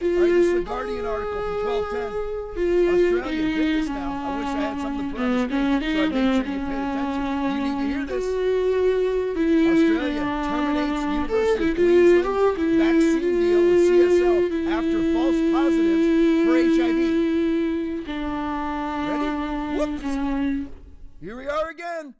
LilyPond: \new Staff \with { instrumentName = "viola" } { \time 4/4 \tempo 4 = 93 f'4 gis'2. | f'4 dis'4 cis'2 | b8 cis'8 dis'8 c'8 cis'2~ | cis'8 fis'2 e'4 d'8~ |
d'4. a'8 e'16 f'8. g'8 e'8~ | e'8 f'2 e'4.~ | e'1 | d'2. cis'4 | }